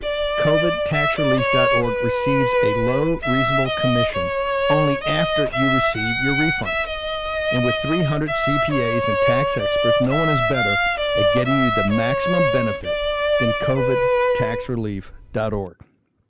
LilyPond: \new Staff \with { instrumentName = "violin" } { \time 4/4 \tempo 4 = 131 d''2 e''8 d''8 cis''4 | b'2. e''4 | dis''4 cis''2 dis''4 | e''4 fis''4. e''8 dis''4~ |
dis''2 e''4 cis''4~ | cis''4 d''4 e''4 f''4 | d''4 e''4 cis''2 | d''2 b'2 | }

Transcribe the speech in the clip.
COVIDtaxrelief.org receives a low, reasonable commission only after you receive your refund. And with 300 CPAs and tax experts, no one is better at getting you the maximum benefit than covidtaxrelief.org.